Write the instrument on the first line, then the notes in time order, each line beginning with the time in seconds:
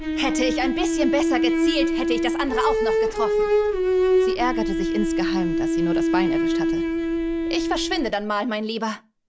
viola
0.00 D#4
0.61 E4
2.49 A4
3.13 G#4
3.72 F#4
4.39 E4